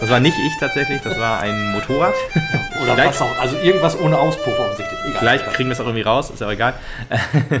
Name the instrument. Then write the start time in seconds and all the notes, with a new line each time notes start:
violin
0.00 G5
0.22 A5
0.60 G5
1.02 F#5
1.45 E5
1.87 C5
2.30 G5
2.70 F5
3.13 E5
3.52 D5
3.96 C5
4.37 D5
4.78 E5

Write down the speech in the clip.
Das war nicht ich tatsächlich, das war ein Motorrad. Ja, oder vielleicht, was auch, also irgendwas ohne Auspuff offensichtlich. Egal, vielleicht kriegen wir es auch irgendwie raus, ist ja auch egal.